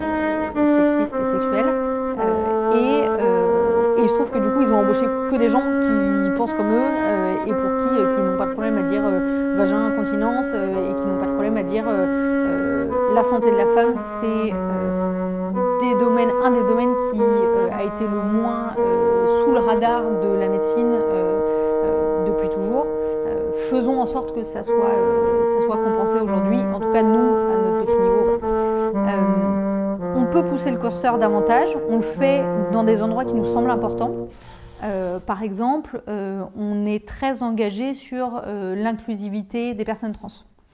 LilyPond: \new Staff \with { instrumentName = "bassoon" } { \time 4/4 \tempo 4 = 56 dis'8 d'8 c'4 a4 ais4 | c'4 cis'4 dis'4 c'4 | cis'2 cis4 cis'4 | b8 ais8 gis8 fis4 b4. |
ais8 gis4 ais4 dis4.~ | dis2. ais4 | a8 g8 a4 ais8 a8 g4 | f4 dis4 f4 ais,4 | }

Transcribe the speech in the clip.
sexistes et sexuelles. Et, il se trouve que du coup, ils ont embauché que des gens qui pensent comme eux et pour qui, qui n'ont pas de problème à dire vagin, continence et qui n'ont pas de problème à dire la santé de la femme, c'est un des domaines qui euh, a été le moins euh, sous le radar de la médecine euh, depuis toujours. faisons en sorte que ça soit, compensé aujourd'hui, en tout cas nous, à notre petit niveau. On peut pousser le curseur davantage, on le fait dans des endroits qui nous semblent importants. par exemple, on est très engagé sur l'inclusivité des personnes trans.